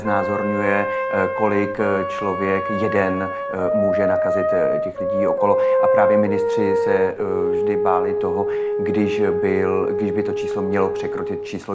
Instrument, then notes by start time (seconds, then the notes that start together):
horn
0.03 C5
1.78 C#5
3.58 D#5
4.95 C#5
5.37 C5
6.25 A#4
7.17 G#4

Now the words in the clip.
znázorňuje, kolik člověk jeden může nakazit těch lidí okolo. A právě ministři se vždy báli toho, když, byl, když by to číslo mělo překročit číslo